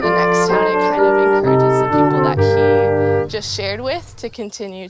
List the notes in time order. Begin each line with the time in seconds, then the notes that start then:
0.00 F3 F4 A4 D5
0.48 F#3 D#4 C5
0.72 D4
0.95 G3 G4 A#4
1.43 C3 D#4 A4
1.89 D3 D4 F#4
2.14 C4
2.34 G2 A#3 D4 G4